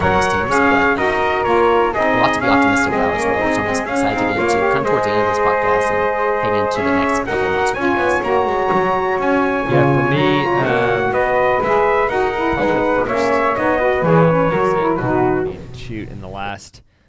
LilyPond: <<
  \new Staff \with { instrumentName = "trumpet" } { \time 4/4 \tempo 4 = 124 fis''4 f''4 dis''4 cis''4 | dis''4 f''4 dis''2 | f''2 dis''2~ | dis''2 e''4 fis''4 |
gis''4 ais''2 gis''4~ | gis''4 ais''4 fis''4 dis''4 | e''4 fis''2 e''4 | dis''4 cis''2 b'4 | }
  \new Staff \with { instrumentName = "flute" } { \time 4/4 cis''2 ais'2 | gis'1~ | gis'4 cis''4 c''2~ | c''2 cis''4 ais'4 |
cis''1~ | cis''2. b'4~ | b'4 ais'4 b'4 cis''4~ | cis''8 b'4. ais'4 fis'4 | }
  \new Staff \with { instrumentName = "saxophone" } { \time 4/4 ais'4 gis'4 fis'4 f'4 | dis'4 cis'4 c'8 cis'8 dis'8 c'8 | cis'8 dis'8 f'8 g'8 gis'2~ | gis'2. fis'4 |
f'4 fis'2. | f'4 fis'8 f'8 fis'2 | gis'4 fis'8 e'8 dis'4 cis'4 | dis'8 fis'8 gis'8 cis'8 fis'8 e'8 dis'4 | }
  \new Staff \with { instrumentName = "double bass" } { \time 4/4 fis4 cis'4 dis'4 ais4 | c'4 cis'4 gis8 ais8 c'8 gis8 | cis'8 c'8 ais4 gis2~ | gis2 cis'4 dis'4 |
cis'8 b8 ais8 gis8 fis4 cis'4 | cis4 fis4 ais4 b4 | gis4 dis'4 gis4 ais4 | b4 e4 fis4 b,4 | }
>>